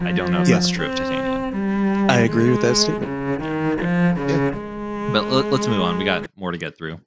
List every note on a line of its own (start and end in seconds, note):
0.00 0.76 F3
0.78 1.53 C4
1.53 2.26 G3
2.26 3.02 G#3
3.04 3.39 C#3
3.39 3.77 D#3
3.81 4.16 F3
4.16 4.52 C#3
4.52 6.23 G#3